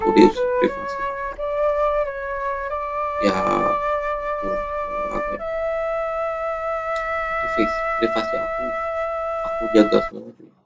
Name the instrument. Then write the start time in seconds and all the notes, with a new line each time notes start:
flute
0.00 A4
0.35 B4
0.67 C#5
1.37 D5
2.05 C#5
2.69 D5
5.38 E5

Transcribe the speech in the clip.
aku diusik privasi aku. Ya itulah orang ya privasi privasi aku aku jaga semua